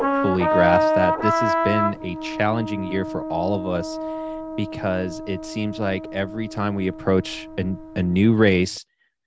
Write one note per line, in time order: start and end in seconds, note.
0.00 0.39 C#4
0.40 1.18 D#4
1.19 1.93 E4
1.93 8.75 D#4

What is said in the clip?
fully grasp that. This has been a challenging year for all of us because it seems like every time we approach a, a new race